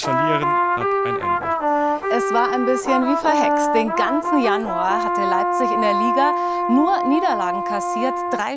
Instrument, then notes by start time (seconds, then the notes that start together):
trombone
0.03 E4
0.41 F4
0.80 G4
1.21 F4
1.42 E4
1.60 D4
2.02 G4
2.87 F4
3.02 E4
3.27 D4
3.86 E4
3.95 F4
4.05 E4
4.24 F4
4.43 G4
4.67 E4
4.88 F4